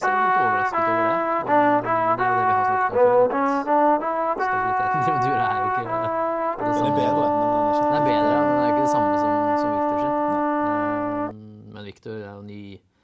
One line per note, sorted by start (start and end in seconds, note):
0.02 0.72 F#4
0.72 1.45 E4
1.47 1.83 D4
1.84 2.18 E4
2.18 2.91 F#4
2.93 3.29 B3
3.31 3.65 C#4
3.65 4.00 D4
4.00 4.36 E4
4.38 5.85 F#4
5.85 6.58 E4
6.59 11.31 D4